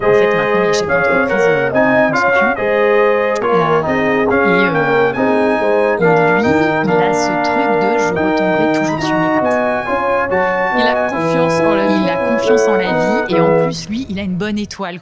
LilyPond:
<<
  \new Staff \with { instrumentName = "trumpet" } { \time 4/4 \tempo 4 = 140 dis''2 f''4 fis''4 | gis''4 f''4 dis''2 | cis''4 dis''4 f''4 g''4 | gis''2 f''4 g''4 |
f''2. g''4~ | g''8. b''16 ais''4 gis''2 | a''4. gis''2~ gis''8~ | gis''4 fis''2 e''4 | }
  \new Staff \with { instrumentName = "horn" } { \time 4/4 c''2 cis''2 | dis''4 cis''4 c''2 | ais'4 gis'2 ais'4 | gis'4 c''4 ais'2~ |
ais'1~ | ais'4 dis''2 cis''4~ | cis''4 dis''4 b'2 | cis''2 b'8 a'8 gis'4 | }
  \new Staff \with { instrumentName = "trombone" } { \time 4/4 gis'2. ais'4 | dis'4 f'8 fis'8 gis'2 | f'4 dis'4 cis'2 | dis'2 d'4 dis'4 |
d'2. dis'4~ | dis'4 fis'2 f'4 | fis'2 e'2~ | e'2 dis'4 b4 | }
  \new Staff \with { instrumentName = "tuba" } { \time 4/4 gis2 cis'8 c'8 ais4 | c'4 cis'4 gis2 | ais4 c'4 cis'4 ais4 | c'4 gis4 ais4 dis4 |
ais2. dis'4 | dis4 dis'4 b4 cis'4 | fis4 b4 e4 e'8 dis'8 | cis'8 b8 a4 b4 e4 | }
>>